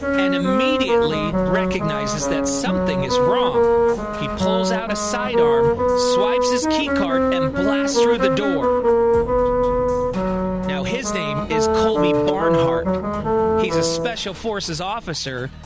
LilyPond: \new Staff \with { instrumentName = "bassoon" } { \time 4/4 \tempo 4 = 136 cis'4 c'4 ais8 gis8 fis4 | gis4 cis4 fis4 b4 | ais4 gis4 fis4 gis4 | ais4 b2 dis'8 cis'8 |
c'4 cis'4 ais8 c'8 cis'8 b8 | ais4 b2 fis4~ | fis4 gis4 a4 d4 | e4 fis8 gis8 a4 e4 | }